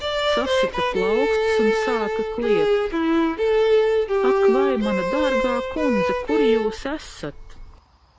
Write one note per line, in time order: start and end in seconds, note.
0.00 0.45 D5
0.45 0.69 C5
0.73 0.94 B4
0.94 2.39 A4
2.41 2.90 G#4
2.91 3.37 E4
3.37 4.08 A4
4.08 4.80 G4
4.80 5.76 C5
5.76 6.24 B4
6.27 6.75 A4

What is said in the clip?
sasita plaukstas un sāka kliegt. Ak, vai mana dārgā kundze, kur jūs esat?